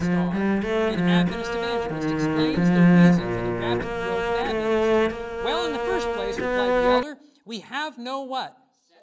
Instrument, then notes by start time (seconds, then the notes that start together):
cello
0.00 F3
0.32 G3
0.62 A3
0.95 F3
1.29 A#3
1.89 D#3
2.56 F3
3.17 A#2
3.82 A#3
4.47 A3
5.10 A#3
6.40 B3